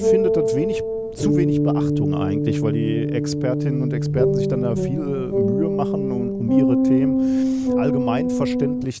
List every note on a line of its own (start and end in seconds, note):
0.00 1.18 A3
1.19 4.13 D3
4.16 4.74 G3
4.74 5.30 F#3
5.30 6.48 G3
6.48 7.65 C4
7.65 8.83 B3